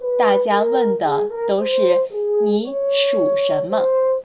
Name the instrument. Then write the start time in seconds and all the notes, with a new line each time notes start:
horn
0.00 B4
0.49 A#4
1.04 G#4
1.30 A#4
1.57 C5
2.10 G#4
2.64 C#5
3.69 C5